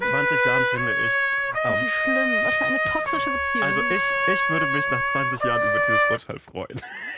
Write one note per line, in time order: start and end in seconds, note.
0.00 0.76 B4
0.76 1.53 C#5
1.54 3.05 D#5
3.05 5.36 C#5
5.40 6.16 D5